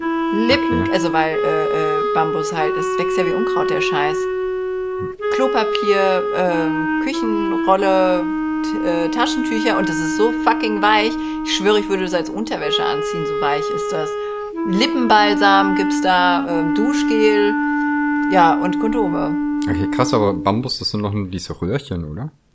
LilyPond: \new Staff \with { instrumentName = "clarinet" } { \time 4/4 \tempo 4 = 93 e'2 gis'2 | fis'1 | gis'2 dis'4 e'4 | dis'1~ |
dis'2.~ dis'8 gis'8~ | gis'2~ gis'8 e'4 d'8~ | d'4 cis'8 d'2~ d'8~ | d'1 | }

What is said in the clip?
Lippen, Okay. also weil äh, äh, Bambus halt, es wächst ja wie Unkraut, der Scheiß. Klopapier, ähm, Küchenrolle, äh, Taschentücher und das ist so fucking weich. Ich schwöre, ich würde das als Unterwäsche anziehen, so weich ist das. Lippenbalsam gibt's da, ähm, Duschgel, ja, und Kondome. Okay, krass, aber Bambus, das sind doch nur diese Röhrchen, oder?